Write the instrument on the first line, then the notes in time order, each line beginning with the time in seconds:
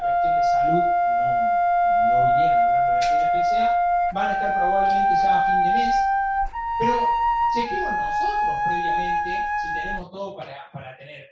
flute
0.00 F5
4.12 G5
6.52 A#5
7.64 G#5